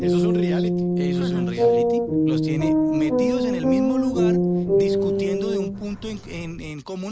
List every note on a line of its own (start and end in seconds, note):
0.00 1.55 F3
1.57 2.07 A#3
2.07 2.59 D#3
2.59 3.09 D#4
3.09 3.61 B3
3.62 4.14 C4
4.14 4.66 F3
4.67 5.70 G3